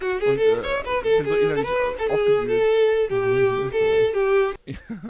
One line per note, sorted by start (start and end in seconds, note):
0.01 0.20 F#4
0.20 0.37 G#4
0.37 0.58 A4
0.63 0.84 C#5
0.85 1.03 B4
1.03 1.23 A4
1.24 1.55 G#4
1.55 1.63 A4
1.63 1.94 B4
1.99 2.08 A4
2.08 2.48 G#4
2.48 3.09 A4
3.09 3.71 G4
3.72 4.13 A4
4.13 4.55 G4